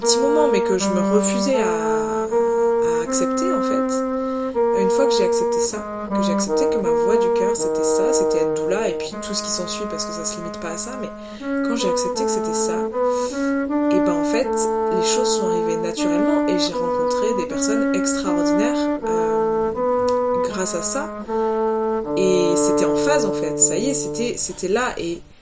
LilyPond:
\new Staff \with { instrumentName = "bassoon" } { \time 4/4 \tempo 4 = 79 ais4 g4 a4 ais4 | c'2 ais4. gis8 | g8 dis8 ais4 dis2 | gis2. cis'8 b8 |
a4 b8 cis'8 d'4 a4~ | a4 d'4 b4 cis'4 | d'4 a4 b4 gis4 | a4 d2. | }